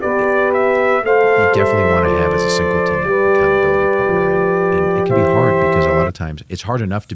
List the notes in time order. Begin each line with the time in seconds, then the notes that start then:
0.00 B3 G4 B4 D5
0.53 E5
1.03 A3 A4 C5 F5
1.51 G3
1.58 E5
2.03 F3 D5
3.03 G3 G4 B4
4.07 F3
5.08 E3 C5 E5